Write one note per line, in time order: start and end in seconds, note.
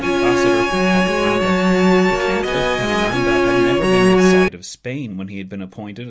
0.00 0.69 C#4
0.00 0.69 F4
0.00 2.42 C#5
0.00 1.40 G#5
0.69 1.06 F#3
0.69 3.10 F#4
1.07 1.41 G#3
1.40 2.09 F#3
1.40 2.44 A5
2.09 2.44 A#3
2.42 2.79 B3
2.42 3.11 D#5
2.42 3.81 G#5
2.80 3.11 G#3
3.11 3.80 C#4
3.11 3.81 F4
3.11 4.48 C#5
3.81 4.48 F#3
3.81 4.48 F#4
3.81 4.15 A#5
4.17 4.48 G#5